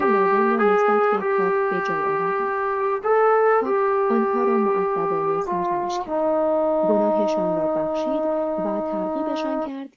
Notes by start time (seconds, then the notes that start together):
0.00 G4
0.58 G#4
1.20 G4
3.03 A4
3.64 G4
5.45 F4
6.06 D#4